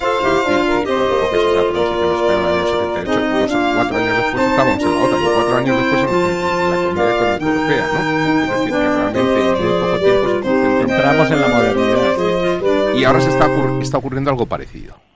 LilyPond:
<<
  \new Staff \with { instrumentName = "violin" } { \time 4/4 \tempo 4 = 138 f''2 dis''2 | d''2. dis''4 | f''4 g''4 a''4 ais''4~ | ais''4 g''4 a''2 |
f''4 g''2.~ | g''4 dis''4 d''2 | c''4 g''4 f''4 dis''8 d''8 | dis''4 d''4 c''2 | }
  \new Staff \with { instrumentName = "saxophone" } { \time 4/4 c''4. ais'8 c''2 | ais'2. gis'8 g'8 | f'4 ais'4 c''4 ais'8 c''8 | d''4 c''2. |
d''4 ais'2~ ais'8 c''8 | d''4 c''2 b'4 | g'4 dis''4 d''4 c''4~ | c''4 b'4 g'2 | }
  \new Staff \with { instrumentName = "clarinet" } { \time 4/4 a'8 g'8 f'4 g'4 f'4~ | f'2. dis'4 | ais4 dis'2 f'4~ | f'4 e'4 f'2~ |
f'4 dis'2. | d'4 g'4 gis'4 g'8 f'8 | dis'4 c''8 ais'8 gis'8 g'4. | gis'8 f'8 d'8 dis'16 f'16 dis'2 | }
  \new Staff \with { instrumentName = "tuba" } { \time 4/4 f'8 e'8 d'4 c'8 ais8 a4 | ais2. c'4 | d'4 dis'4 c'4 d'4 | ais4 c'4 f2 |
ais4 dis2 dis'4 | b4 c'4 f4 g4 | c'2~ c'8 b8 c'4 | f4 g4 c2 | }
>>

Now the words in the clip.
Quiero decir que cuando coges esa transición española en el año 78, dos, cuatro años después estábamos en la OTAN y cuatro años después en, en, la Comunidad Económica Europea, ¿no? Es decir, que realmente en muy poco tiempo se concentra. Entramos en la modernidad, sí. Y ahora se está, está ocurriendo algo parecido.